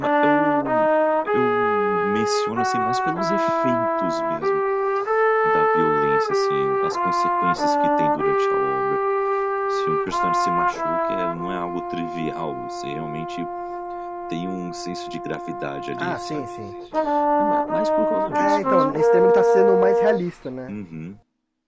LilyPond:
\new Staff \with { instrumentName = "trombone" } { \time 4/4 \tempo 4 = 95 d'4 dis'4 gis'2 | fis'4 e'2 g'4 | a'2 g'4 f'4 | d'4 g'2. |
f'4 e'4 f'2~ | f'1~ | f'2~ f'8. dis'16 d'4 | dis'4 d'8 c'8 ais2 | }